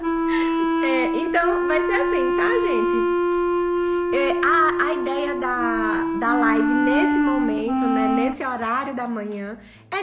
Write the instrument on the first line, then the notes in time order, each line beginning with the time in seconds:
clarinet
0.00 E4
1.40 F4
5.55 E4
6.25 D4
7.63 C4